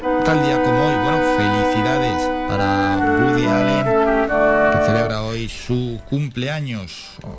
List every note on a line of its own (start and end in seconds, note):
0.00 3.01 B3
0.00 2.56 D#4
0.00 2.97 B4
0.00 2.56 F#5
2.56 3.85 D4
2.56 2.95 G5
2.95 3.43 A3
2.95 3.40 F#4
2.95 3.38 F#5
3.41 3.84 G3
3.41 3.84 B4
3.41 4.28 E5
3.84 4.26 A3
3.84 4.29 C#4
3.84 4.05 A4
4.05 4.27 G4
4.26 5.12 D3
4.26 5.14 A3
4.26 5.13 F#4
4.26 5.14 D5